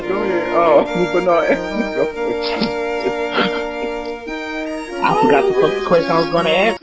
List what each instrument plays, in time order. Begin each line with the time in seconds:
0.00 bassoon A#2, horn D4, violin F4 A#4
0.85 bassoon A#3, violin A#4 F5
1.28 bassoon D#3, horn D#4, violin G5
1.52 bassoon F3
1.69 bassoon G3
1.92 bassoon D#3
2.11 bassoon A#3, horn D4, violin F5
4.25 bassoon D#4, horn D#4, violin G5
4.65 violin A#5
4.87 bassoon C#4, horn F4
5.08 bassoon B3, horn F#4, violin D#5
5.31 bassoon A#3
5.52 bassoon B3, violin G#5
5.72 bassoon G#3
5.91 bassoon C#4, horn F4, violin C#5
6.35 bassoon F#3, horn F#4, violin A#5
6.57 horn F4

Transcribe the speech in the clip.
Go ahead. Oh, Bernard, ask me your question. I Oh, forgot the question I was going to ask.